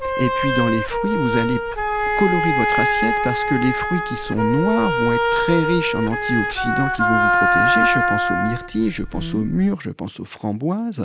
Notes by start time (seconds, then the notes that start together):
0.00 C5
0.90 A#4
1.76 G#4
4.37 A#4
6.10 G#4
6.55 F#4
6.97 F4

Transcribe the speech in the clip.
Et puis dans les fruits, vous allez colorer votre assiette parce que les fruits qui sont noirs vont être très riches en antioxydants qui vont vous protéger. Je pense aux myrtilles, je pense mmh. aux mûres, je pense aux framboises.